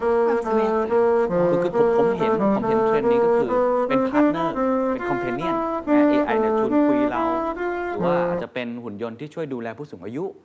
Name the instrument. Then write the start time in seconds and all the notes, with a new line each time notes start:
bassoon
0.00 A#3
0.44 A3
0.88 A#3
1.28 F3
1.71 A#3
2.18 A3
2.38 G3
2.61 A3
3.01 A#3
3.47 B3
3.87 C4
4.12 D4
4.34 E4
4.54 C4
4.98 F4
5.39 E4
5.85 D4
6.27 A3
6.68 D4
7.13 E4
7.55 F4
7.99 F3